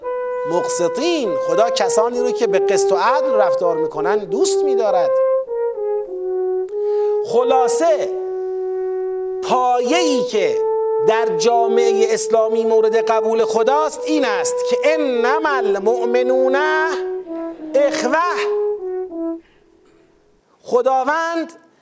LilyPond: \new Staff \with { instrumentName = "horn" } { \time 4/4 \tempo 4 = 99 b'2 c''4 ais'8 gis'8 | g'4 c''4 ais'8 gis'8 g'4 | c''4 ais'8 gis'8 fis'4 gis'4 | ais'4 fis'2. |
b'4 a'2 g'4 | a'2. b'4~ | b'4 a'8 g'8 fis'2~ | fis'8 e'8 dis'4 gis'4 fis'8 e'8 | }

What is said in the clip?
المقسطین. خدا کسانی رو که به قسط و عدل رفتار می‌کنن دوست میدارد. خلاصه پایه ای که در جامعه اسلامی مورد قبول خداست این است که انما المؤمنون اخوه. خداوند